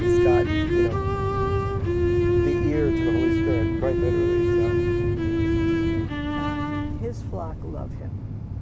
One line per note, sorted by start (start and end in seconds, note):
0.00 0.45 F4
0.45 0.68 D#4
0.68 0.90 F4
0.91 1.81 G4
1.85 2.72 F4
2.72 3.82 E4
3.82 5.17 F4
5.17 6.07 E4
6.08 6.98 D4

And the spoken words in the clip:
he's got you know the ear to the Holy Spirit, quite literally. So. um, his flock love him.